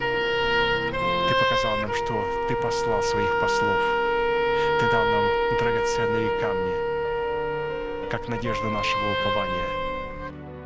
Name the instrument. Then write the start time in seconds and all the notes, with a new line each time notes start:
oboe
0.00 A#4
0.92 C5
1.87 A#4
8.44 C5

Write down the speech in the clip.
Ты показал нам, что Ты послал своих послов. Ты дал нам драгоценные камни, как надежду нашего упования–